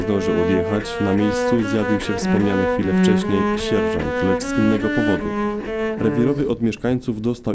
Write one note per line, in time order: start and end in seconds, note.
0.00 0.80 A3
0.81 1.18 A#3
1.18 1.58 B3
1.61 1.79 C#4
1.79 1.99 B3
2.03 2.21 A#3
2.21 2.40 F#3
2.40 2.80 B3
2.82 3.21 F#3
3.21 3.59 G#3
3.59 3.99 A3
4.02 4.42 B3
4.42 4.81 C#4
4.81 5.19 D4
5.19 5.59 G#3
5.66 5.97 A3
5.97 6.37 D3